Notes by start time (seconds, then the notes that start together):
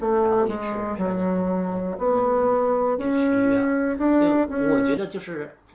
0.00 A3
0.47 G#3
0.97 F#3
1.98 B3
2.97 C#4
3.98 D4
4.48 C#4